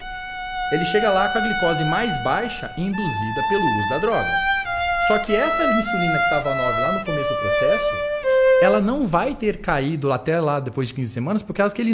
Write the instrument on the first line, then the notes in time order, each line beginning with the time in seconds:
violin
0.00 F#5
2.92 A5
4.10 G5
4.65 F5
5.28 E5
5.84 F5
6.44 E5
7.05 D5
8.23 C5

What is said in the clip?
Ele chega lá com a glicose mais baixa, induzida pelo uso da droga. Só que essa insulina que estava 9 lá no começo do processo, ela não vai ter caído até lá depois de 15 semanas, por causa que ele